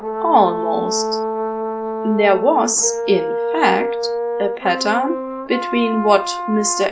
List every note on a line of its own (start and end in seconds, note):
0.00 2.77 A3
2.79 4.59 A#3
4.59 5.49 C4
5.49 6.88 F4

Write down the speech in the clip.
Almost. There was, in fact, a pattern between what Mr.